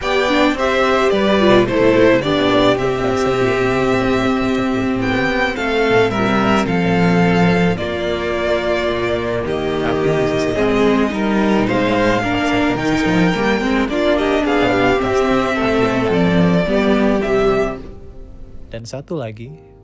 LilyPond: <<
  \new Staff \with { instrumentName = "violin" } { \time 4/4 \tempo 4 = 108 g''4 e''4 d''4 c''4 | d''4 e''2.~ | e''4 g''4 f''4 e''4 | f''2 d''2~ |
d''4 dis''2.~ | dis''4 f''2 g''4~ | g''4 d''8 dis''8 f''4 e''4~ | e''4 d''2 e''4 | }
  \new Staff \with { instrumentName = "violin" } { \time 4/4 d''4 c''4 b'4 a'4 | g'1~ | g'2 a'4 ais'4 | a'2 f'2~ |
f'4 g'2 gis'4 | ais'4 c''4 ais'2~ | ais'4 f'8 g'8 gis'8 g'4. | a'2 g'2 | }
  \new Staff \with { instrumentName = "viola" } { \time 4/4 g'8 d'8 g'4. f'8 e'4 | d'4 c'2.~ | c'1~ | c'2 ais2~ |
ais2. c'4 | dis'2 d'4 dis'4 | ais8 c'8 d'2 c'4~ | c'2 b4 g4 | }
  \new Staff \with { instrumentName = "cello" } { \time 4/4 b4 c'4 g4 a4 | b4 c'2.~ | c'4 b4 a4 g4 | f2 ais2 |
ais,4 dis2 gis4 | g4 gis4 ais4 dis8 f8 | g8 gis8 ais4 b4 c'4 | a4 f4 g4 c4 | }
>>